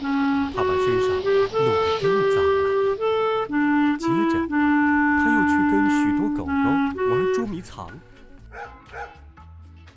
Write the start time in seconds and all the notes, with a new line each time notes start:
0.00 C#4
0.53 F#4
1.22 G4
1.51 A4
2.00 G4
2.97 A4
3.48 D4
3.99 E4
4.47 D4
6.43 C#4
6.94 F#4